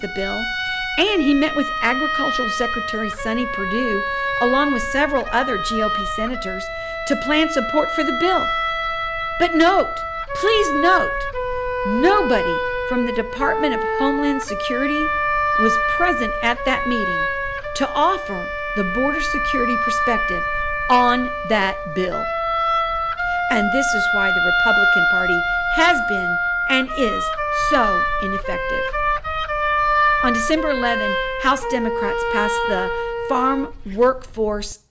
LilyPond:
\new Staff \with { instrumentName = "oboe" } { \time 4/4 \tempo 4 = 57 fis''4 dis''2 cis''4~ | cis''4 dis''4 e''2~ | e''4.~ e''16 cis''4 b'4~ b'16~ | b'8. a'4 d''2 cis''16~ |
cis''8. d''2.~ d''16~ | d''4 e''4 f''2~ | f''4. dis''8 d''4 c''8 d''16 dis''16 | d''4 c''4 ais'2 | }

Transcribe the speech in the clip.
the bill, and he met with Agricultural Secretary Sonny Perdue, along with several other GOP senators, to plan support for the bill. But note, please note, nobody from the Department of Homeland Security was present at that meeting to offer the border security perspective on that bill. And this is why the Republican Party has been and is so ineffective. On December 11, House Democrats passed the Farm Workforce